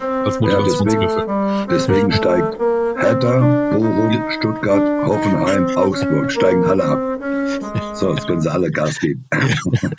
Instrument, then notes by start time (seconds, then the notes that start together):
bassoon
0.00 C4
0.41 B3
0.85 A3
1.26 G3
1.67 C4
1.87 A#3
2.09 A3
2.58 A#3
2.95 C4
3.39 D4
3.80 D#4
4.67 D4
5.10 D#4
5.49 C4
5.90 C#4
6.34 A#3
6.76 C4
7.19 C#4
7.60 G#3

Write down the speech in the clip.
Als Motivationshilfe. Ja, deswegen, deswegen steigt Hertha, Bochum, Stuttgart, Hoffenheim, Augsburg, steigen alle ab. So, jetzt können sie alle Gas geben.